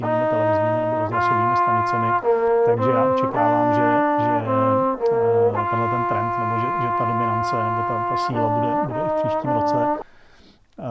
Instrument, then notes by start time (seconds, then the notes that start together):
trombone
0.02 D#4
1.11 F4
2.22 A#3
2.77 C4
3.34 D4
4.44 C4
4.97 A#3
5.56 F4
8.33 D4
8.89 D#4
9.43 D4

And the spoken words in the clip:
jinými televizními nebo rozhlasovými stanicemi. Takže já očekávám, že, že tenhle ten trend nebo že, že ta dominance nebo ta, ta síla bude, bude i v příštím roce.